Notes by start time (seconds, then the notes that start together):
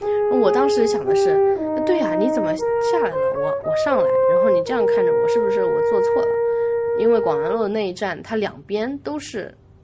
0.01 G#4
1.05 G4
1.56 D#4
2.59 A#4
3.11 C5
3.34 C#5
3.63 D#5
3.89 C5
4.66 A#4